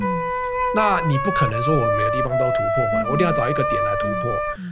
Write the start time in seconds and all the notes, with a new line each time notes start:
0.00 B4
1.12 C#5
1.51 D5
2.28 E5
3.04 D5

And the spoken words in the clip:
嗯那你不可能说我每个地方都突破嘛？我一定要找一个点来突破。